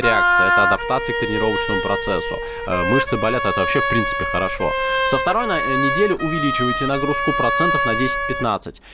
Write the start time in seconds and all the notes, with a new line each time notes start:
0.01 F4
0.77 A#4
2.71 C5
3.06 C#5
4.58 C5
5.38 C#5
6.19 D#5
6.92 C#5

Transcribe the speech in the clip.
реакция, это адаптация к тренировочному процессу. Э, мышцы болят, это вообще в принципе хорошо. Со второй недели увеличивайте нагрузку процентов на 10-15.